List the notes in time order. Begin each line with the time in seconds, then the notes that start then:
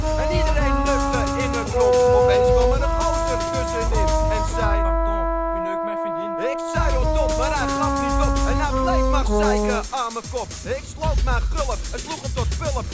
0.00 D#4
0.56 C#4
1.72 B3
2.78 E4
3.94 D#4
4.50 E4
7.01 D#4
7.56 C#4
8.68 C4
9.27 G#3